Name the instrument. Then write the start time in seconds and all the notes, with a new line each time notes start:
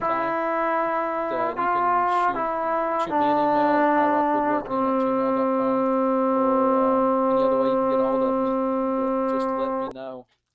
trombone
0.00 E4
1.56 F4
2.34 E4
3.09 D4
4.65 C4